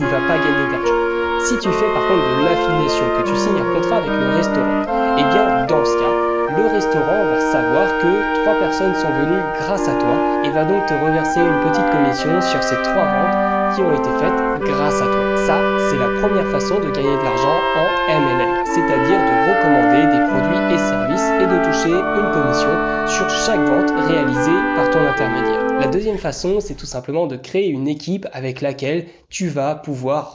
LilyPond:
<<
  \new Staff \with { instrumentName = "flute" } { \time 4/4 \tempo 4 = 74 cis''2 dis''4 f''8 dis''8 | cis''4 dis''4 f''4 d''4 | g''1 | gis''4 g''4. f''8 dis''4 |
d''4 c''4 d''2~ | d''4 ais''4 a''4. g''8 | f''4 e''2 d''4~ | d''4 a'4 b'4 a'8 b'16 c''16 | }
  \new Staff \with { instrumentName = "oboe" } { \time 4/4 gis'4 ais'4 c''2 | ais'2 c''4 ais'4~ | ais'1~ | ais'2 g'2~ |
g'4. fis'8 b'2~ | b'4 c''2 a'4~ | a'4 b'4 a'8 g'8 fis'4~ | fis'2 g'2 | }
  \new Staff \with { instrumentName = "clarinet" } { \time 4/4 f'2 fis'4 f'4~ | f'4 dis'8 d'8 c'4 f'4 | dis'1 | f'4 dis'4 d'4 c'4 |
b4 c'4 g'2~ | g'2 f'4 e'4 | d'2 cis'4 a4~ | a4 d'2 e'8 c'8 | }
  \new Staff \with { instrumentName = "bassoon" } { \time 4/4 cis'4 ais4 a2 | g8 f8 g4 a4 ais4 | dis2. dis'4 | d'4 dis'4 b4 c'4 |
g4 a4 g2~ | g4 e'4 f'4 cis'4 | d'4 g4 a4 d4~ | d4 d'8 c'8 b4 a4 | }
>>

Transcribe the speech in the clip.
ne vas pas gagner d'argent. Si tu fais par contre de l'affiliation, que tu signes un contrat avec le restaurant, eh bien dans ce cas, le restaurant va savoir que trois personnes sont venues grâce à toi et va donc te reverser une petite commission sur ces trois ventes qui ont été faites grâce à toi. Ça, c'est la première façon de gagner de l'argent en MLM, c'est-à-dire de recommander des produits et services et de toucher une commission sur chaque vente réalisée par ton intermédiaire. La deuxième façon, c'est tout simplement de créer une équipe avec laquelle tu vas pouvoir